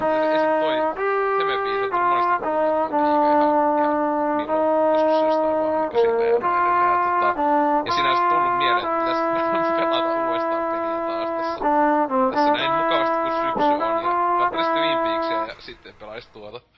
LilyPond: \new Staff \with { instrumentName = "trombone" } { \time 4/4 \tempo 4 = 124 dis'2 g'2 | f'4 dis'4 d'2~ | d'4~ d'16 dis'2~ dis'8.~ | dis'16 ais4 f'2 d'8.~ |
d'16 f'2 e'4.~ e'16~ | e'1 | d'4 c'8 d'8 e'2 | d'8 e'8 f'4 e'2 | }